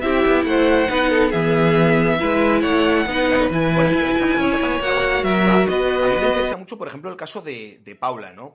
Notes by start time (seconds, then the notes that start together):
0.00 C4 E4 G4 E5
0.26 B3
0.44 A3 C5 F#5
0.88 B3 D#4 B4
1.09 A4
1.29 E3 B3 G#4 E5
2.19 G#3 E4 B4
2.61 A3 C#5 F#5
3.06 B3 D#4 B4
3.50 E3 E4 G#5
3.94 E4
4.18 D#4
4.37 C#4 C#5
4.60 B3
4.80 A#3 F#4 F#5
5.23 F#3 A#4 E5
5.68 B3 B4 D#5